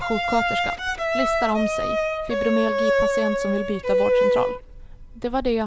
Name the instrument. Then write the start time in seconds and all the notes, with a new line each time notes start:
violin
0.00 F5
0.78 F#5
0.98 E5
1.54 D#5
2.29 C#5
3.83 B4